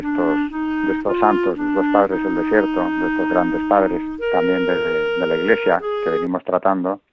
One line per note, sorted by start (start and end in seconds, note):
0.00 0.49 D4
0.49 1.02 D#4
1.05 1.54 F4
1.54 2.07 D4
2.08 4.18 D#4
4.19 5.77 A#4
5.79 6.27 G#4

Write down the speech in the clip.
estos de estos santos, de los dos padres del desierto, de estos grandes padres también de, la Iglesia que venimos tratando.